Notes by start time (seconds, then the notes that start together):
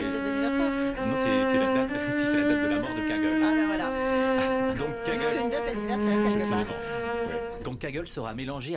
0.00 C#4
0.96 C4
1.88 D4
2.85 D#4
3.81 C4
4.77 A#3
5.72 G#3
6.65 A#3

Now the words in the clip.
une date d'anniversaire. Non, c'est la date aussi, c'est la date de la mort de Kagel. Ah ben voilà. Donc Kagel, c'est une date anniversaire quelque part. Absolument. Donc Kagel sera mélangé